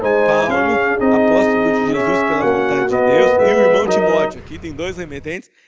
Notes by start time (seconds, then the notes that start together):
0.00 G#3 D#4 C5 G#5
0.48 C#4 G#4 F5
0.98 C4 D#4 D#5
1.92 C#4 E5
2.40 A#3 F#4 F#5
2.88 B3 D#5
3.13 A#3
3.35 G#3 B4 E5
3.84 F#3 D#4 A#4 D#5